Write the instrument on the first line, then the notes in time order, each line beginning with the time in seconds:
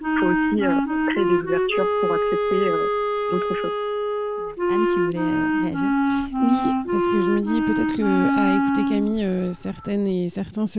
clarinet
0.00 D#4
0.57 C#4
0.85 D#4
1.14 F4
1.43 F#4
1.69 G#4
4.56 F4
5.12 D#4
5.70 C#4
6.29 C4
6.85 F4
7.42 D#4
7.97 C#4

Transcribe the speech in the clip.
Faut aussi euh, créer des ouvertures pour accepter euh, d'autres choses. Anne, tu voulais réagir? Oui, parce que je me dis peut-être que à écouter Camille, certaines et certains se